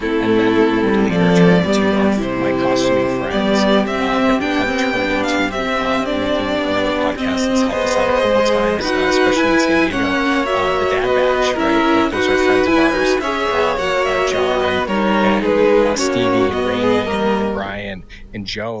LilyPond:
<<
  \new Staff \with { instrumentName = "violin" } { \time 4/4 \tempo 4 = 109 a'2 d''2 | c''2 d''4 e''4 | g''4. f''8 e''4 d''4~ | d''4 dis''2. |
fis''4 gis''4 fis''4 e''4 | dis''4 e''4 fis''4 gis''4 | e''4 fis''8 e''8 dis''4 cis''4 | b'4 cis''4 dis''2 | }
  \new Staff \with { instrumentName = "violin" } { \time 4/4 e'2 a'4 g'4~ | g'1~ | g'1~ | g'2 c''2 |
b'2 cis''2 | b'4 ais'4 b'2 | cis''2~ cis''8 b'8 ais'4 | gis'4 fis'4. gis'8 ais'4 | }
  \new Staff \with { instrumentName = "viola" } { \time 4/4 c'2. b4 | e'2 b4 c'4 | d'8 c'8 d'4 c'4 d'4~ | d'4 c'4 gis'2 |
fis'4 e'4 cis'4 fis'4~ | fis'4 e'4 fis'4 e'8 fis'8 | gis'4 fis'2 dis'4~ | dis'4 cis'4 b4 ais4 | }
  \new Staff \with { instrumentName = "cello" } { \time 4/4 a4. g8 f4 g4 | c2 g4 c'4 | b2 c'2 | b4 c'4 b4 gis4 |
dis'4 e'4 ais2 | b4 cis'4 dis'4 e'8 dis'8 | cis'8 b8 ais4 b4 g4 | gis4 ais4 b4 g4 | }
>>